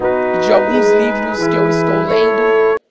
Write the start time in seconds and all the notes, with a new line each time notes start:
0.00 B3 D#4 F#4 B4
0.71 G#3 G#4
1.37 E3 E4
2.07 A3 A4 C#5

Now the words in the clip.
e de alguns livros que eu estou lendo